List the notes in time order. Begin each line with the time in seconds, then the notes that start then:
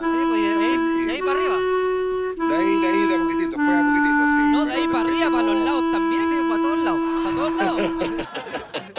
0.00 E4
1.17 F#4
2.36 E4
3.53 D4
4.71 E4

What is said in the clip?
Sí, pues y ahí, Después, y ahí para arriba. De ahí, de ahí, de a poquitito, fue a poquitito, sí. No, de ahí para arriba, para los lados también. Sí, para todos lados. Para todos lados.